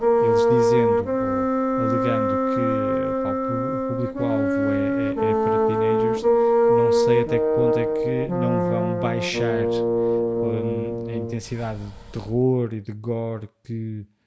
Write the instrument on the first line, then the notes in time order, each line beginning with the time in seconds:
bassoon
0.00 A#3
1.04 C4
4.13 C#4
5.15 A3
6.22 A#3
7.25 D#3
8.28 F3
9.31 A#2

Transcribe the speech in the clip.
eles dizendo ou alegando que o público-alvo é, é, é, para teenagers, não sei até que ponto é que não vão baixar um, a intensidade de terror e de gore que